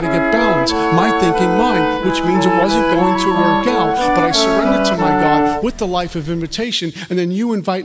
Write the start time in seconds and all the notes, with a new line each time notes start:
0.00 C#4 E4 G#4 E5
0.33 B3
0.68 A3 C#5 F#5
1.33 D#4 B4
1.99 G#3 E4 G#5
2.32 F#3 A4
2.66 E3 B4
2.97 F#3 C#5 A5
3.14 B5
3.30 G3 A5
3.64 A3 F#5
3.94 B3 D4 D5
4.29 A3 C#4 C#5 E5
4.62 G3 B4
4.95 F#3 D4 A4 F#5
5.30 D3